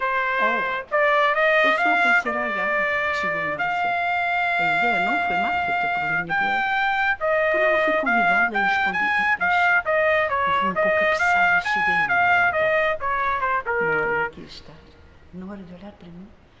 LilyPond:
\new Staff \with { instrumentName = "trumpet" } { \time 4/4 \tempo 4 = 134 c''2 d''4 dis''4 | f''4 d''2. | f''1~ | f''2 g''2 |
dis''2 f''4 g''4 | gis''4 f''4 dis''4 cis''4 | dis''4 f''4 gis''4 f''4 | dis''4 cis''4 c''8 ais'4. | }